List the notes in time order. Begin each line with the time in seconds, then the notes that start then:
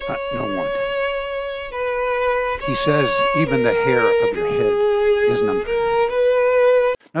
0.00 C#5
1.71 B4
2.60 C#5
3.46 A#4
4.34 G#4
5.66 A#4
6.09 B4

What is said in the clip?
uh, no one. He says even the hair of your head is numbered. Now